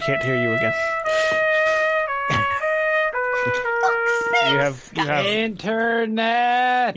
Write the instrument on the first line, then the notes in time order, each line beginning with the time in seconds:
trumpet
0.00 E5
1.04 D#5
2.07 C#5
2.60 D#5
3.13 B4
3.64 A#4